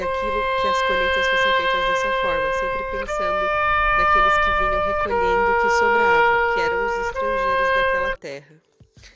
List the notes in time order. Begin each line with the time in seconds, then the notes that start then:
0.00 C5
3.06 D5
5.08 A#4
7.14 C5